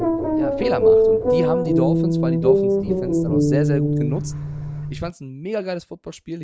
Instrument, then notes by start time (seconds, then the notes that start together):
tuba
0.00 E4
0.23 D#4
0.40 C#4
0.61 B3
0.79 A3
1.24 B3
1.65 E3
2.42 G3
2.87 F#3
3.07 E3
3.28 D3